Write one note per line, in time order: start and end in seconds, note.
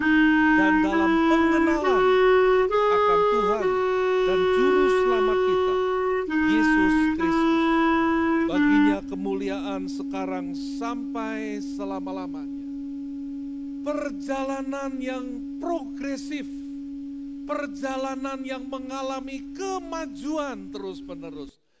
0.00 0.90 D#4
0.90 1.79 E4
1.81 2.69 F#4
2.69 3.58 G#4
3.58 6.27 F#4
6.27 7.16 D#4
7.17 8.51 E4
8.51 8.95 D4
8.95 21.49 C#4